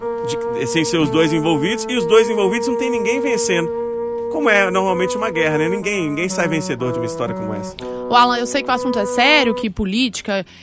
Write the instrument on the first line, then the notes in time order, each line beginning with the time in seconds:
bassoon
0.00 A#3
1.00 A3
1.94 A#3
4.84 B3
5.32 A#3
5.80 G#3
6.28 F#3
6.77 E3
7.24 F#3
7.77 B2
8.71 B3